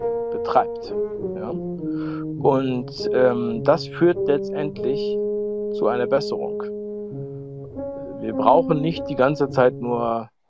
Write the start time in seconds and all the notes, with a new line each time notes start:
0.00 A#3
0.89 G#3
1.21 F#3
1.49 F3
1.78 D#3
2.37 C#3
2.98 G#3
3.54 C#3
4.14 G3
4.76 G#3
7.11 C#3
7.75 C#4
8.31 C4
8.94 C#4
9.48 C#3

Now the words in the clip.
betreibt. Ja? Und ähm, das führt letztendlich zu einer Besserung wir brauchen nicht die ganze Zeit nur